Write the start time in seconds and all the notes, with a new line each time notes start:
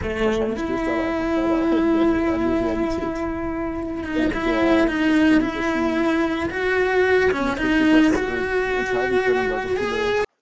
0.02 A3
0.56 E4
4.03 D#4
4.33 E4
4.87 D#4
5.41 E4
6.50 F#4
7.31 C#4
7.57 D#4
8.15 F#4
9.76 G#4